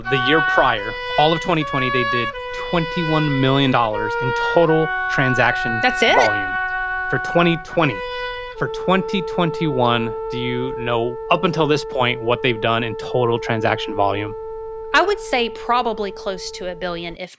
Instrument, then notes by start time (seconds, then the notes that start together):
oboe
0.04 F#4
0.76 B4
1.59 C#5
2.33 B4
3.92 A#4
4.67 F#4
7.80 B4
8.55 A4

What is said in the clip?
the year prior, all of 2020, they did $21 million in total transaction That's it? volume for 2020. For 2021, do you know up until this point what they've done in total transaction volume? I would say probably close to a billion, if